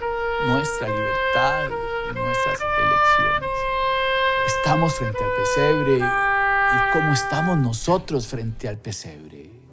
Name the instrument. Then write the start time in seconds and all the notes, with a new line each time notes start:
oboe
0.00 A#4
0.86 C5
1.69 A#4
2.15 C5
2.59 D5
3.41 C5
5.14 B4
5.99 G4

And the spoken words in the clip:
nuestra libertad y nuestras elecciones. Estamos frente al pesebre y cómo estamos nosotros frente al pesebre.